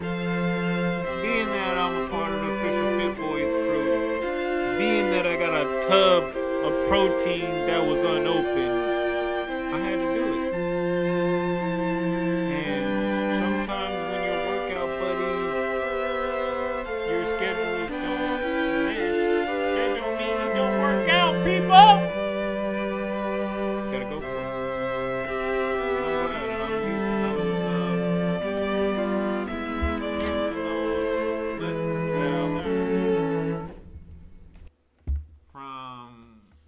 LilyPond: <<
  \new Staff \with { instrumentName = "violin" } { \time 4/4 \tempo 4 = 57 f''4 e''4 d''4 c''4 | f''4 e''4 c''4 f''8 g''8~ | g''2 a''2 | g''4 f''4 e''2 |
f''4 g''4 f''4 e''4 | d''2. e''4~ | e''2 d''2 | e''8 d''8 c''4 b'4 a'4 | }
  \new Staff \with { instrumentName = "violin" } { \time 4/4 c''2 b'4 c''4~ | c''8 b'8 c''4 g'4 c''4 | d''4 c''2. | b'8. c''16 d''4 c''2~ |
c''4 b'4 a'8 b'8 c''4~ | c''4 b'2 c''4 | g'4 a'2 g'8 f'8 | e'2~ e'8 d'8 cis'4 | }
  \new Staff \with { instrumentName = "viola" } { \time 4/4 a'4 g'4. f'8 e'4 | f'4 g'4 e'4 f'4~ | f'4 e'4 f'4 e'4 | d'4 g'2. |
a'4 d'8 e'8 f'8 g'8 a'4~ | a'4 g'2. | c'2. b4~ | b4 a4 gis4 a8 cis'8 | }
  \new Staff \with { instrumentName = "cello" } { \time 4/4 f4 c'4 g4 a4 | d'4 c'4 ais4 a4 | ais4 c'4 f2 | g4 b4 c'4 b4 |
a4 b8 cis'8 d'4 a8 g8 | f4 g2 c4 | c'8 b8 a8 g8 f4 g4 | gis4 a4 e4 fis8 e8 | }
>>